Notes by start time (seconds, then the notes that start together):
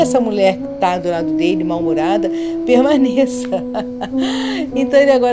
0.00 B3
0.58 C#4
1.17 D#4
1.77 E4
2.95 B3
4.11 C4
4.72 B3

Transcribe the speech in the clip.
essa mulher que está do lado dele, mal-humorada, permaneça. então ele agora